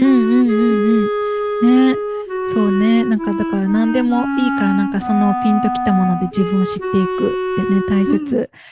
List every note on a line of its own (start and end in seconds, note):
0.00 0.45 F#4
0.45 2.26 G#4
2.26 3.14 F#4
3.14 3.60 E4
3.62 4.06 D#4
4.06 4.97 C#4
4.97 6.32 B3
6.32 6.77 G#4
6.78 8.14 F#4